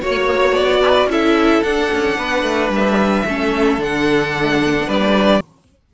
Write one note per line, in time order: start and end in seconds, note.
0.00 0.52 A#3
0.00 1.10 F#4
0.00 0.81 C#5
0.00 0.54 C#5
0.52 1.06 B3
0.52 1.08 D5
0.82 1.09 B4
1.06 1.60 C#4
1.06 1.63 E4
1.06 2.17 A4
1.06 1.62 E5
1.62 3.25 D4
1.62 1.90 D4
1.62 2.71 F#5
1.92 2.17 C#4
2.17 2.43 B3
2.17 3.25 B4
2.43 2.69 A3
2.69 3.23 G3
2.69 3.82 E5
3.25 3.78 A3
3.25 3.79 C#4
3.25 4.86 A4
3.78 4.86 D3
3.78 5.41 D4
3.78 4.89 F#5
4.86 5.41 G3
4.86 5.40 B4
4.86 5.41 D5